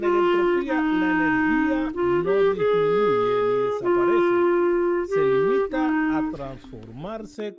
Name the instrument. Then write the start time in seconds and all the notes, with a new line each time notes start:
clarinet
0.00 F4
0.65 D#4
1.93 F4
2.24 G4
2.55 G#4
3.82 F4
5.08 G4
5.69 D#4